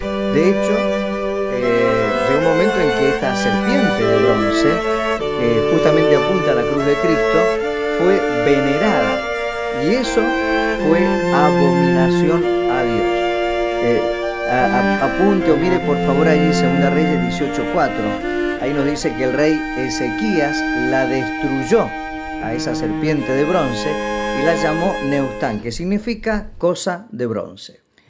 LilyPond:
<<
  \new Staff \with { instrumentName = "violin" } { \time 4/4 \tempo 4 = 75 d''2 e''4 fis''4 | g''8 fis''8 e''4. d''4.~ | d''8 e''4 f''2~ f''8~ | f''8 g''4 a''2 f''8~ |
f''4.~ f''16 g''4. f''8.~ | f''2.~ f''8. g''16~ | g''1~ | g''4 gis''2. | }
  \new Staff \with { instrumentName = "violin" } { \time 4/4 b'2 c''2 | d''2 cis''8 a'4.~ | a'8 cis''4 d''2~ d''8~ | d''8 c''2. d''8~ |
d''2.~ d''16 c''16 ais'16 a'16~ | a'4.~ a'16 ais'2~ ais'16~ | ais'1~ | ais'4 c''2. | }
  \new Staff \with { instrumentName = "viola" } { \time 4/4 g'2. a'4 | b'4 g'8 e'8 a'8 fis'4.~ | fis'8 a'2. ais'8~ | ais'8 e'4 f'2~ f'8~ |
f'2~ f'16 e'16 d'16 e'4 c'16~ | c'4.~ c'16 d'8 dis'8 f'8 d'8 dis'16~ | dis'1~ | dis'1 | }
  \new Staff \with { instrumentName = "cello" } { \time 4/4 g2 c'8 b8 a4 | g4 c'8 a4 d4.~ | d8 a4 d'4. c'8 ais8~ | ais4 a8 g8 f4. ais8~ |
ais2~ ais16 g8 c'8 c8 f16~ | f4.~ f16 ais8 c'8 d'8 ais8 dis'16~ | dis'1 | dis4 gis2. | }
>>